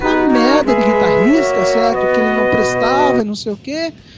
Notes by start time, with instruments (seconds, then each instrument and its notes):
0.00 cello B3, saxophone D#4, horn F#4, trumpet B4
0.30 cello A#3, trumpet C#5
0.64 cello G#3, saxophone G#4, horn B4, trumpet E5
1.27 cello A#3, saxophone F#4, horn C#5
1.90 cello B3, horn B4, trumpet D#5
2.60 cello B2